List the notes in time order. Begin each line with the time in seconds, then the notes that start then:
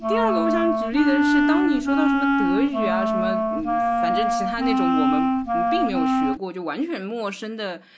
0.00 A3
0.92 D4
1.82 C#4
2.71 A3
3.64 A#3
4.57 C4
5.45 A#3
5.90 C4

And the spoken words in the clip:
第二个我想举例的是，当你说到什么德语啊，什么嗯，反正其他那种我们。嗯，并没有学过，就完全陌生的